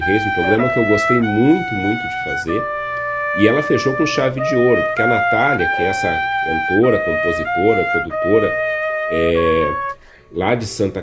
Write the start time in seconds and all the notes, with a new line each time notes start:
0.00 G5
0.58 E5
1.22 F#5
2.47 D5
4.37 D#5
4.96 F5
5.58 G5
6.82 D#5
7.45 F5
8.10 D#5
9.34 C#5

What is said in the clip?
Reis, um programa que eu gostei muito, muito de fazer. E ela fechou com chave de ouro, porque a Natália, que é essa cantora, compositora, produtora, é, lá de Santa